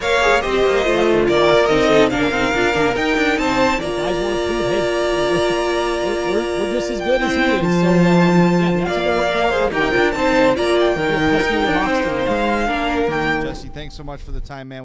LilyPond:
<<
  \new Staff \with { instrumentName = "violin" } { \time 4/4 \tempo 4 = 142 f''4 dis''2 d''4 | dis''4 f''2 g''4 | a''4 ais''2.~ | ais''1~ |
ais''8 g''4. a''2~ | a''4 f''2 g''4 | a''4 ais''8 g''2~ g''8~ | g''4 f''2 g''4 | }
  \new Staff \with { instrumentName = "violin" } { \time 4/4 cis''4 c''2 ais'4~ | ais'8 a'8 ais'2. | c''4 d''2.~ | d''1~ |
d''4 c''2.~ | c''4 d''4. c''8 ais'4 | c''4 d''4 ais'2 | c''2 ais'2 | }
  \new Staff \with { instrumentName = "viola" } { \time 4/4 ais'8 gis'8 g'4 f'2 | dis'4 d'8 dis'8 f'8 d'8 dis'4~ | dis'4 f'2.~ | f'1~ |
f'4 e'4 f'2~ | f'2 ais'8 gis'8 g'8 f'8 | dis'4 f'4 dis'2~ | dis'2 d'4 ais4 | }
  \new Staff \with { instrumentName = "cello" } { \time 4/4 ais4 c'8 ais8 a4 ais4 | c'4 ais8 c'8 d'8 ais8 dis'8 d'8 | c'4 ais2.~ | ais1~ |
ais4 c'4 f2~ | f4 ais2 dis'8 d'8 | c'4 ais4 dis4 dis'8 d'8 | c'8 ais8 gis4 ais4 dis4 | }
>>